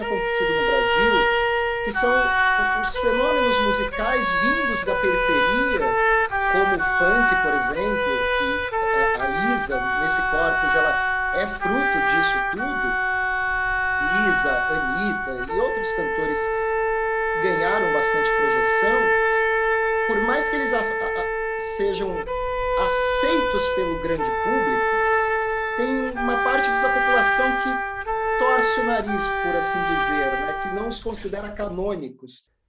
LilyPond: \new Staff \with { instrumentName = "oboe" } { \time 4/4 \tempo 4 = 62 ais'2 fis'4 b'4 | cis''4 b'4 a'8 g'8 fis'4 | b'4 a'8 g'8 fis'2 | g'4 fis'2. |
a'1~ | a'2. b'4~ | b'4 a'2 g'4~ | g'4 a'4 g'2 | }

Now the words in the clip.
acontecido no Brasil, que são os fenômenos musicais vindos da periferia, como o funk, por exemplo, e a, a Isa, nesse corpus, ela é fruto disso tudo. Isa, Anitta e outros cantores que ganharam bastante projeção, por mais que eles a, a, sejam aceitos pelo grande público, tem uma parte da população que torce o nariz, por assim dizer, né? que não os considera canônicos.